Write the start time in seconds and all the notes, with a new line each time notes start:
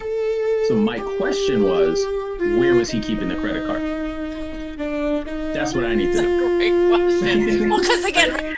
0.00 A4
0.97 G4
2.39 F4
2.87 D#4
4.77 D4
5.26 D#4
5.72 F4
8.10 D#4